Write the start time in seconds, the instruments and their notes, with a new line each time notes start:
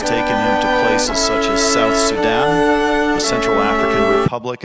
0.00 cello B3, trombone D4, viola B4, violin G5
1.06 cello C#4, trombone E4, viola A4, violin E5
2.14 trombone D4, cello D4, violin F#5
3.22 cello A3, trombone C#4, violin E5
3.77 viola G4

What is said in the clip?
taken him to places such as South Sudan, the Central African Republic,